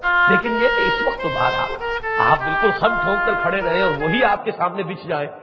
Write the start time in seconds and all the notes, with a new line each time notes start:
0.02 F4
0.43 A#4
1.18 C5
1.80 A#4
2.02 A4
2.39 G4
2.81 F4
3.59 A#4
3.98 G#4